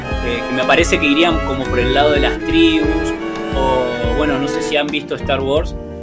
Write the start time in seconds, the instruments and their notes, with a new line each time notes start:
0.00 cello C4, viola G#4, violin D#5 G#5
0.82 cello C#4, violin C#5 E5
1.59 cello D#4, viola F#4, violin B4 F#5
1.99 violin A4
2.34 viola E4, cello E4, violin G#4 G#5
3.16 cello A3, violin C#5 F#5
3.96 cello B3, viola D#4, violin B4
4.38 violin A4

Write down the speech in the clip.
que, que me parece que irían como por el lado de las tribus, o bueno, no sé si han visto Star Wars,